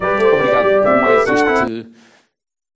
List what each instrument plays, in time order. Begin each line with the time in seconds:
0.00 tuba G3, trombone G4, horn B4, trumpet D5
0.17 tuba A3, horn C5
0.39 tuba B3
0.45 horn D5
0.62 tuba G3
0.84 tuba C4, trumpet E5
1.04 tuba A3, horn C5
1.14 horn B4
1.24 tuba D4, trombone F#4, horn A4, trumpet F#5
1.46 tuba C4, trombone E4